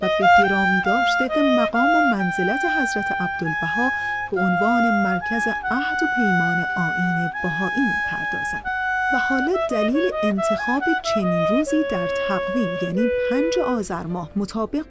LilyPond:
\new Staff \with { instrumentName = "clarinet" } { \time 4/4 \tempo 4 = 139 dis''8 f''8 g''4 f''4 dis''4 | f''4 g''2. | gis''2 f''2 | gis''4 fis''2.~ |
fis''4 gis''2. | fis''2 e''8 dis''8 cis''8 dis''8 | e''8 gis''8 fis''8 e''8 dis''4 cis''4~ | cis''2 b'2 | }